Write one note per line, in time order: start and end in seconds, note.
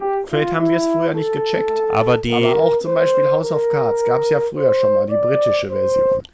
0.00 0.28 G4
0.31 0.57 F4
0.57 1.12 E4
1.12 2.25 A4
2.27 2.84 A#4
2.84 3.40 C5
3.40 4.54 A#4
4.54 5.08 C5
5.08 5.64 D5
5.68 6.20 C5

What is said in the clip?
Vielleicht haben wir es früher nicht gecheckt. Aber die, Aber auch zum Beispiel House of Cards gab es ja früher schon mal, die britische Version.